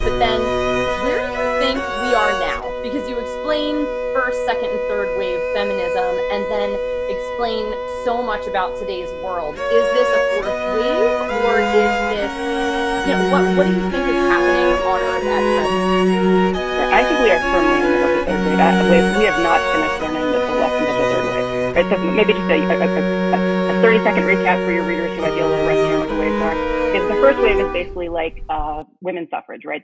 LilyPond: <<
  \new Staff \with { instrumentName = "violin" } { \time 4/4 \tempo 4 = 69 dis''4. e''8 fis''4 dis''4~ | dis''1~ | dis''2. cis''4 | dis''4 f''4 fis''2 |
gis''4 ais''2 gis''4~ | gis''4 fis''2 dis''4~ | dis''4 cis''2.~ | cis''4 dis''4 b'2 | }
  \new Staff \with { instrumentName = "violin" } { \time 4/4 b'2 cis''4 b'4~ | b'1~ | b'2. cis''4 | b'2 ais'2 |
cis''4. b'8 cis''8 ais'8 dis''4 | cis''8 b'8 ais'4 cis''4 b'4~ | b'4 ais'2.~ | ais'2. gis'8 g'8 | }
  \new Staff \with { instrumentName = "viola" } { \time 4/4 fis'1~ | fis'1~ | fis'1~ | fis'4 gis'4 cis'4 fis'4 |
f'4 fis'2. | f'4 cis'4 fis'2~ | fis'1~ | fis'4 g'4 dis'2 | }
  \new Staff \with { instrumentName = "cello" } { \time 4/4 b,4 b4 ais4 b4~ | b1~ | b2. ais4 | b4 gis4 ais4 fis4 |
cis'8 b8 ais8 gis8 fis4 b4 | cis'4 fis4 ais4 b4 | b,4 fis2.~ | fis4 dis4 gis8 ais8 b4 | }
>>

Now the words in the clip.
But then where do you think we are now? Because you explain first, second, and third wave feminism and then explain so much about today's world. Is this a fourth wave or is this, you know, what, what do you think is happening on Earth at present? I think we are firmly in the middle of the third wave. We have not finished learning the, the lessons of the third wave, right? So maybe just a, a, a 30 second recap for your readers who might be a little rusty on what the waves are because the first wave is basically like uh, women's suffrage, right?